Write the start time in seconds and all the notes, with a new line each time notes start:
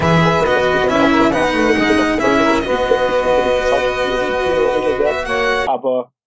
0.00 E3 G#4 B4 E5
0.45 B3 F#4 D#5
0.88 C#4 E4 E5
1.10 A#4
1.30 B3 D#4 B4 F#5
1.53 A3
1.76 G#3 D#5
2.18 C#4 E4 G#4 E5
2.43 A#4
2.60 B3 F#4 B4 D#5
5.05 E5
5.25 A#3 C#5 F#5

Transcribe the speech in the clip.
habe die Hoffnung, dass wir dann auch danach immer wieder noch Pen and Paper spielen. Vielleicht nicht unbedingt das How to Be a Hero Regelwerk, aber